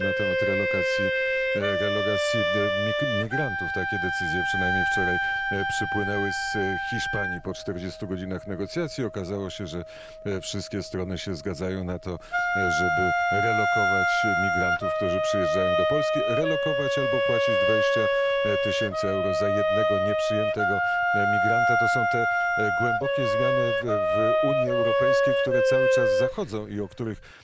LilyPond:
\new Staff \with { instrumentName = "clarinet" } { \time 4/4 \tempo 4 = 73 c''2 d''2 | g''1~ | g''4 dis''2.~ | dis''2. f''4~ |
f''2 dis''2 | cis''2. dis''4~ | dis''4 f''2. | cis''4 dis''4 cis''4 c''4 | }